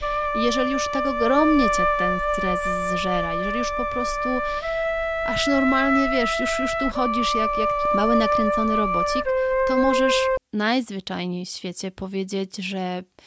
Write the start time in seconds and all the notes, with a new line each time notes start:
0.01 D5
4.62 E5
6.93 D5
9.24 C5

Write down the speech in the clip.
Jeżeli już tak ogromnie cię ten stres zżera, jeżeli już po prostu aż normalnie wiesz, już, już tu chodzisz jak, jak mały nakręcony robocik, to możesz najzwyczajniej w świecie powiedzieć, że